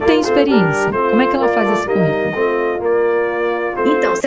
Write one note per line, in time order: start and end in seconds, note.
0.00 0.22 A#3
0.00 0.23 A#3
0.00 0.46 F4
0.00 0.22 D5
0.24 0.48 A3
0.24 0.47 C4
0.24 0.47 C5
0.46 0.91 G3
0.46 0.93 D4
0.46 0.93 G4
0.46 0.92 A#4
0.91 1.38 A3
0.91 1.39 C4
0.91 1.87 F4
0.91 1.38 C5
1.38 1.85 A#3
1.38 1.63 A#3
1.38 1.87 D5
1.63 1.85 A3
1.85 2.32 G3
1.85 2.32 A#3
1.85 2.34 D#4
1.85 2.81 D#5
2.34 2.79 A3
2.34 2.78 C4
2.34 4.21 F4
2.78 3.72 A#3
2.78 3.73 A#3
2.78 3.76 D5
3.76 4.21 A3
3.76 4.21 C4
3.76 4.21 C5